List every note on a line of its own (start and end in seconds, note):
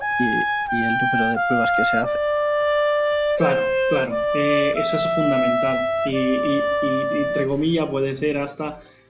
0.00 0.67 G#5
0.67 1.35 G5
1.35 2.03 F5
2.03 3.38 D5
3.38 4.06 C5
4.10 4.74 D5
4.74 6.11 E5
6.11 7.48 D5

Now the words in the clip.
y, el número de pruebas que se hacen. Claro, claro, eh, eso es fundamental. Y, y, entre comillas puede ser hasta